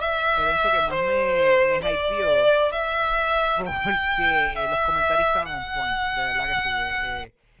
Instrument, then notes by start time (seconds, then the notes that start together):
violin
0.00 E5
0.90 C5
1.82 D5
2.71 E5
3.65 G5
4.55 E5
5.45 F#5